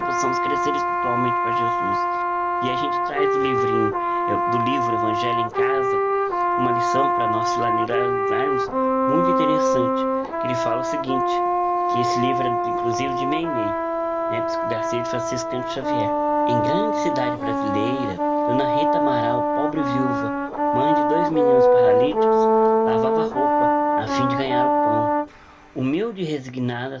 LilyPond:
\new Staff \with { instrumentName = "trombone" } { \time 4/4 \tempo 4 = 76 f'1 | g'4 f'2 g'4 | f'2 g'4 c'4~ | c'4 e'4 f'2~ |
f'4 e'2. | d'2 cis'4 d'4~ | d'4 cis'4 d'4 b4 | a4. d'4 cis'8 d'4 | }